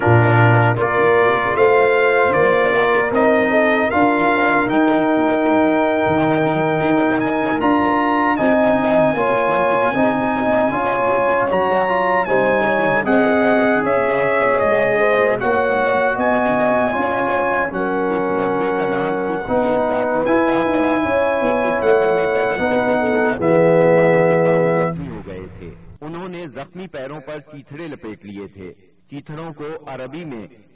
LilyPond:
<<
  \new Staff \with { instrumentName = "trumpet" } { \time 4/4 \tempo 4 = 77 ais'4 d''4 f''4 d''4 | dis''4 f''4 g''2~ | g''4~ g''16 gis''8 ais''4 gis''4~ gis''16~ | gis''2~ gis''8. ais''4 gis''16~ |
gis''8. fis''4 e''4 dis''4 fis''16~ | fis''8. gis''2 fis''4~ fis''16~ | fis''2 gis''2 | fis''2 e''2 | }
  \new Staff \with { instrumentName = "horn" } { \time 4/4 f'4 ais'4 c''4. ais'8~ | ais'8 a'8 ais'2.~ | ais'2~ ais'8. dis''4 cis''16~ | cis''8. dis''4 cis''2 c''16~ |
c''16 cis''8 dis''4 cis''4. c''8 cis''16~ | cis''8. dis''4 cis''4 ais'4~ ais'16~ | ais'4 b'2 cis''4~ | cis''4 b'8 a'8 gis'2 | }
  \new Staff \with { instrumentName = "trombone" } { \time 4/4 d'4 f'2. | dis'4 f'4 dis'2~ | dis'4.~ dis'16 f'4 dis'4 f'16~ | f'8. dis'4 f'4 fis'8 f'8 dis'16~ |
dis'8. gis'2. fis'16~ | fis'4.~ fis'16 f'4 cis'4~ cis'16~ | cis'4 dis'4 e'2~ | e'4 dis'4 b2 | }
  \new Staff \with { instrumentName = "tuba" } { \time 4/4 ais,4 ais4 a4 ais4 | c'4 d'4 dis'4.~ dis'16 dis16~ | dis8. dis'4 d'4 c'4 ais16~ | ais8. c'4 cis'4 fis4 g16~ |
g8. c'4 cis'4 gis4 ais16~ | ais8. b4 cis'4 fis4~ fis16~ | fis4 b4 e'8 dis'8 cis'8 b8 | a4 b4 e2 | }
>>